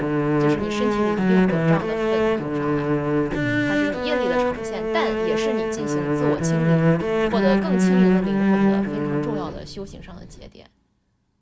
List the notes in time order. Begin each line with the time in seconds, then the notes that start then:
0.00 D3
0.58 G#3
1.17 F#3
1.51 E3
1.80 A3
2.38 D3
3.34 D4
3.93 B3
4.55 A3
5.77 D3
6.39 E3
7.00 A3
7.32 G3
7.62 F#3
8.22 G3
8.85 D3